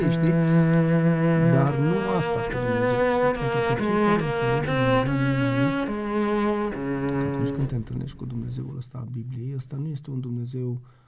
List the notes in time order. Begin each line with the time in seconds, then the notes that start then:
0.00 E3
1.66 A#3
2.52 B3
3.35 A#3
3.79 G#3
4.20 A#3
4.66 C4
5.06 C#4
5.87 G#3
6.74 C#3